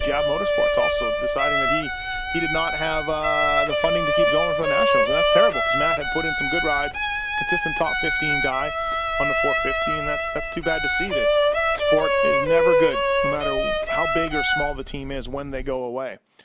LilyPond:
\new Staff \with { instrumentName = "violin" } { \time 4/4 \tempo 4 = 130 d''2. e''4 | fis''2. e''4 | d''2 cis''4 d''4 | e''4 fis''2 gis''4~ |
gis''4 fis''4. e''4.~ | e''2. fis''4 | d''4 e''8 d''8 cis''4 b'4 | cis''4 dis''4 e''4 fis''4 | }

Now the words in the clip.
Jab Motorsports also deciding that he he did not have uh, the funding to keep going for the Nationals, and that's terrible because Matt had put in some good rides, consistent top 15 guy on the 450, and that's that's too bad to see. The sport is never good, no matter how big or small the team is when they go away,